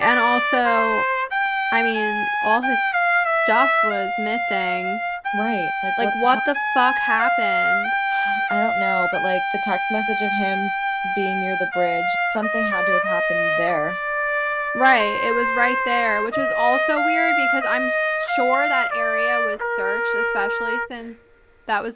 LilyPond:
\new Staff \with { instrumentName = "trumpet" } { \time 4/4 \tempo 4 = 92 d''4 c''4 g''4 gis''4 | g''8 f''8 e''4 f''2 | g''2 gis''4 f''4 | g''4 f''4 g''2~ |
g''2 f''4 dis''8 d''8 | dis''4 d''2 c''4~ | c''4 dis''4 f''4 dis''4 | f''4 d''4 ais'2 | }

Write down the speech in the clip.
And also, I mean, all his stuff was missing. Right. Like, Like, the what the fuck happened? I don't know, but like the text message of him being near the bridge, something had to have happened there. Right. It was right there, which is also weird because I'm sure that area was searched, especially since that was